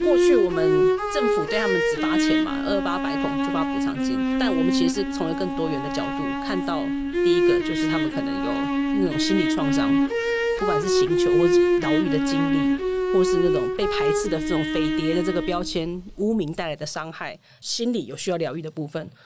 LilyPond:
\new Staff \with { instrumentName = "viola" } { \time 4/4 \tempo 4 = 122 f'4 fis'4 gis'4 ais'4 | dis'4 cis'2. | c'2 cis'2~ | cis'2~ cis'8 f'4 dis'8~ |
dis'8 cis'2 dis'4 cis'8~ | cis'8 ais'4 gis'8 fis'8 f'4. | dis'8 cis'4. fis'2 | gis'4 dis'2. | }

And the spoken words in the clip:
过去我们政府对他们只发钱嘛，二八百孔就发补偿金，但我们其实是从一个更多元的角度看到，第一个就是他们可能有那种心理创伤。不管是刑求或是牢狱的经历，或是那种被排斥的这种匪谍的这个标签污名带来的伤害，心理有需要疗愈的部分，